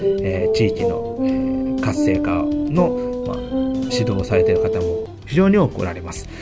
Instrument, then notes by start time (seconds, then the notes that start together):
tuba
0.00 G3
0.39 A3
0.78 A#3
1.17 C4
1.94 D4
2.75 B3
3.50 C4
3.89 B3
4.29 A3